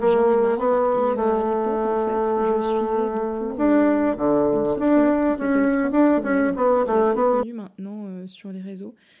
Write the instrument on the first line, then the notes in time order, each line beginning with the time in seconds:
bassoon
0.00 A#3
0.58 B3
1.16 A3
3.57 D4
4.17 D3
4.78 D4
5.38 C#4
5.91 D4
6.23 C#4
6.56 B3
6.86 A3
7.14 B3